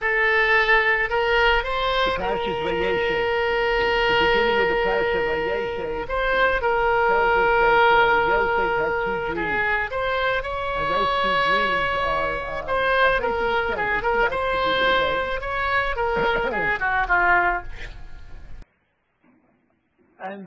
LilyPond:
\new Staff \with { instrumentName = "oboe" } { \time 4/4 \tempo 4 = 109 a'2 ais'4 c''4 | ais'1~ | ais'2. c''4 | ais'1~ |
ais'4 gis'4 c''4 cis''4~ | cis''2. c''4 | ais'4 gis'8 ais'8 c''2 | cis''4 ais'4 gis'8 fis'8 f'4 | }